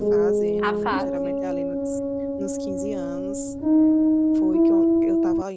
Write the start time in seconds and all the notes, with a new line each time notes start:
0.00 G#3
0.90 C#4
3.62 D#4
4.52 E4